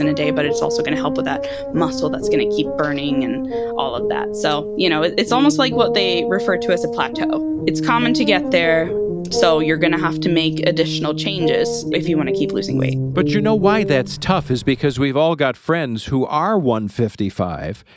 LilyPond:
\new Staff \with { instrumentName = "tuba" } { \time 4/4 \tempo 4 = 137 cis'8 c'8 ais4 c'4 cis'4 | c'4 gis4 cis'4 c'4 | ais4 gis2. | dis4 ais2.~ |
ais16 dis'4 dis4 dis'8 d'8 c'8 ais16~ | ais16 gis8 f8 ais4 dis4.~ dis16~ | dis2 ais4 dis8 f8 | g4 c4 d4 g4 | }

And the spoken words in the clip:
in a day, but it's also going to help with that muscle that's going to keep burning and all of that. So, you know, it's almost like what they refer to as a plateau it's common to get there, so you're going to have to make additional changes if you want to keep losing weight. But you know why that's tough is because we've all got friends who are 155